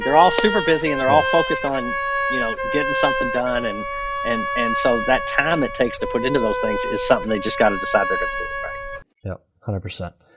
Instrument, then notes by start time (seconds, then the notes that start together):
oboe
0.00 A#4
0.85 C5
1.73 C#5
2.56 C5
3.45 C#5
5.99 B4
7.27 C#5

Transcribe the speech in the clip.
They're all super busy, and they're yes. all focused on you know getting something done and and and so that time it takes to put into those things is something they just got to decide they're going to do right? Yep 100%